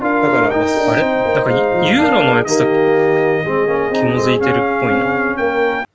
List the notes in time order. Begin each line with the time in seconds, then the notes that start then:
0.00 D4 F4 A#4 F5
0.49 D#4 G5
0.76 D4
0.97 C4 C5
1.25 A#3
1.47 G#3 F5
1.72 F3
1.96 A#3 D4 A#4
2.23 G#4
2.44 D#3 A#3 G4 D#5
3.42 G#3 C4 G#4
3.67 A#3 C#4
3.89 C4 D#4
4.15 G#3 C4
4.39 C#4 F5
4.89 C4
5.36 A#3 A#4 G5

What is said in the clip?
だからまああれ？なんかユ、ユーロのやつと紐づいてるっぽいな。